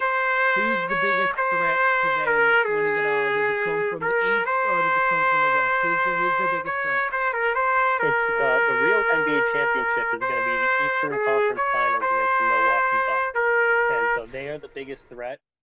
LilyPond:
\new Staff \with { instrumentName = "trumpet" } { \time 4/4 \tempo 4 = 135 c''2 cis''4 c''4~ | c''4 ais'4 gis'2~ | gis'4 ais'4 c''2~ | c''2. cis''4 |
c''8 ais'8 c''4 ais'2~ | ais'2. c''4~ | c''4 gis'4 cis''4 c''4~ | c''2 ais'2 | }